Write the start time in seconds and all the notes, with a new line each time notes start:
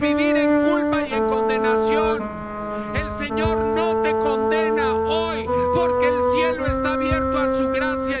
0.00 D4
1.10 A3
2.18 G#3
3.28 A3
5.45 B3
6.57 C4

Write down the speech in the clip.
vivir en culpa y en condenación. El Señor no te condena hoy porque el cielo está abierto a su gracia